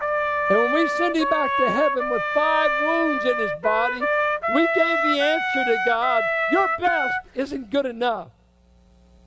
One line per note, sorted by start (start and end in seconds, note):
0.00 1.18 D5
1.18 1.98 C#5
1.98 3.59 D5
3.63 4.00 B4
4.00 4.40 D5
4.42 5.18 E5
5.18 5.99 F#5
6.01 6.81 E5
6.83 7.24 F#5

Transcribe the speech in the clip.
And when we send him back to heaven with five wounds in his body, we gave the answer to God your best isn't good enough.